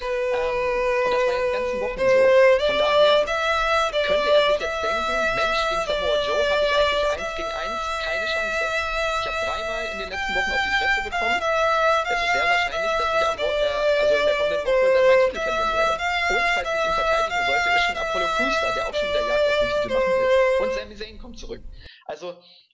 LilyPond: \new Staff \with { instrumentName = "violin" } { \time 4/4 \tempo 4 = 92 b'2. c''4 | d''4 e''4 d''4 e''4~ | e''4 d''2 e''4~ | e''2.~ e''8 g''8~ |
g''4 f''8 e''4 f''4 e''8~ | e''8 d''2 c''4 e''8~ | e''8 f''4 e''4 f''4 e''8~ | e''4 d''4. c''4. | }